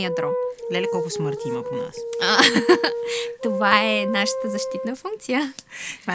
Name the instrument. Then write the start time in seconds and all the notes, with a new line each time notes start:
horn
0.00 B4
0.58 A#4
1.10 G#4
1.36 A#4
1.62 B4
1.93 A#4
3.39 C5